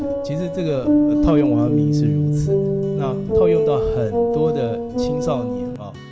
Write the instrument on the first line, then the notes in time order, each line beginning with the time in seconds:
tuba
0.00 C#4
0.84 D4
1.64 D3
2.45 G3
3.29 A3
4.11 A#3
4.93 B3